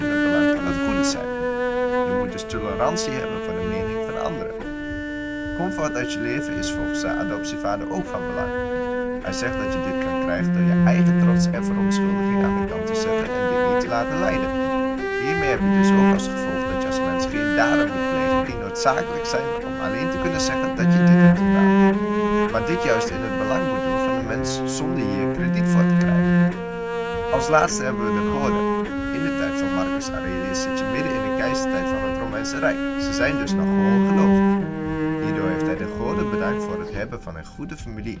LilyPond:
\new Staff \with { instrumentName = "cello" } { \time 4/4 \tempo 4 = 52 d'8 cis'8 b4 a2 | d'2. b4 | c'4 f4 g4 a8 b8 | c'4 g'8 g8 c'4 d'8 c'8 |
ais4 c'4 f8 g8 gis8 ais8 | c'4 c4 f4 ais4 | gis4 cis'4 c'2 | cis'4 g4 dis4 gis4 | }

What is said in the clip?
in het belang van het goede zijn. Je moet dus tolerantie hebben voor de mening van anderen. Comfort uit je leven is volgens zijn adoptievader ook van belang. Hij zegt dat je dit kan krijgen door je eigen trots en verontschuldiging aan de kant te zetten en dit niet te laten leiden. Hiermee heb je dus ook als gevolg dat je als mens geen daden moet plegen die noodzakelijk zijn om alleen te kunnen zeggen dat je dit hebt gedaan. Maar dit juist in het belang moet doen van de mens zonder hier krediet voor te krijgen. Als laatste hebben we de goden. In de tijd van Marcus Aurelius zit je midden in de keizertijd van het Romeinse Rijk. Ze zijn dus nog gewoon gelovig. Hierdoor heeft hij de goden bedankt voor het hebben van een goede familie